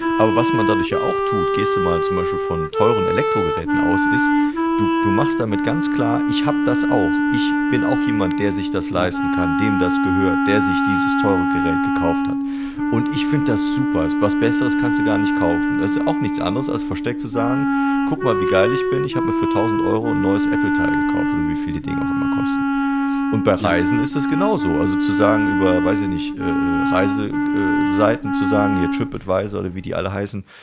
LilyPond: \new Staff \with { instrumentName = "clarinet" } { \time 4/4 \tempo 4 = 66 e'4 g'2 a'4 | d'4 e'4 d'2~ | d'2 cis'2~ | cis'2 d'2~ |
d'2. cis'4 | fis'4 e'4 d'2 | cis'2 d'8 cis'8 d'4~ | d'4 cis'4 d'4 cis'4 | }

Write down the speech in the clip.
Aber was man dadurch ja auch tut, gehst du mal zum Beispiel von teuren Elektrogeräten aus, ist, du, du machst damit ganz klar, ich habe das auch. Ich bin auch jemand, der sich das leisten kann, dem das gehört, der sich dieses teure Gerät gekauft hat. Und ich finde das super. Was Besseres kannst du gar nicht kaufen. Das ist auch nichts anderes, als versteckt zu sagen, guck mal, wie geil ich bin. Ich habe mir für 1000 Euro ein neues Apple-Teil gekauft oder wie viel die Dinge auch immer kosten. Und bei Reisen ja. ist es genauso. Also zu sagen über, weiß ich nicht, äh, äh Reiseseiten, zu sagen, hier TripAdvisor oder wie die alle heißen,